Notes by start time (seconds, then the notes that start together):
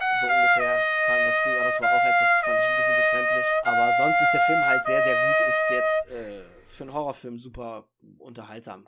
0.00 F#5
0.29 F5
0.59 D#5
1.82 F5
2.42 D#5
3.64 F5
4.84 D#5